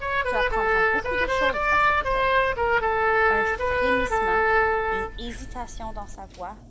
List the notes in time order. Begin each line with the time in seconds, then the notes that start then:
0.00 C#5
0.24 B4
0.50 A4
1.04 B4
1.27 C5
1.53 D5
2.04 C5
2.56 A#4
2.81 A4
3.59 B4
4.10 A4